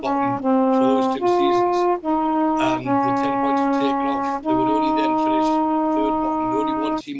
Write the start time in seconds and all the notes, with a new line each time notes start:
0.00 C#4
0.39 C4
1.17 F4
2.00 D#4
2.80 C#4
4.40 D#4